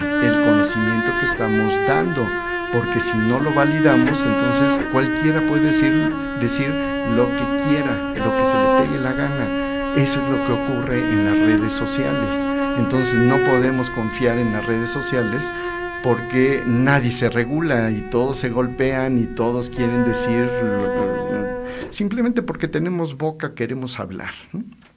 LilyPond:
\new Staff \with { instrumentName = "cello" } { \time 4/4 \tempo 4 = 88 d'4 f'4 g'4 f'4~ | f'4 dis'4 cis'4 dis'4~ | dis'4 cis'2. | c'4 cis'2. |
dis'4 cis'2 fis'4 | f'1~ | f'4 fis'2.~ | fis'4 b2. | }